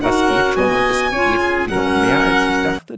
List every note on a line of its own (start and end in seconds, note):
0.00 0.27 D#4
0.00 1.12 F#4
0.00 0.56 A#4
0.00 0.55 F#5
0.27 0.55 C#4
0.55 1.12 B3
0.55 1.11 D#5
0.55 1.67 G#5
1.11 1.68 C#4
1.11 1.70 F4
1.11 1.39 C#5
1.40 1.68 G#4
1.67 2.79 F#3
1.67 2.79 C#4
1.67 2.79 A#4
1.67 2.79 F#5